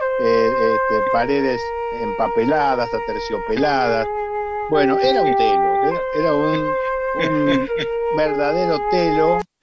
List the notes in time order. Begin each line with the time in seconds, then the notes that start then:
0.00 C5
1.18 A#4
3.55 G#4
4.73 G4
5.90 C5
7.67 A#4
8.26 G#4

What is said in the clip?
eh, este, paredes empapeladas, aterciopeladas. Bueno, era un telo, era, era un, un verdadero telo.